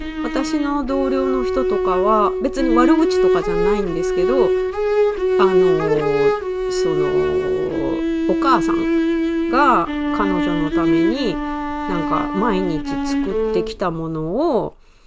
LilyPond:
\new Staff \with { instrumentName = "viola" } { \time 4/4 \tempo 4 = 140 dis'2 fis'2~ | fis'2 e'4 fis'4 | gis'4 fis'2 gis'4 | fis'4. gis'16 a'16 gis'4 fis'4~ |
fis'2 e'2~ | e'2. d'4~ | d'4 e'4 d'2~ | d'2 cis'4 a4 | }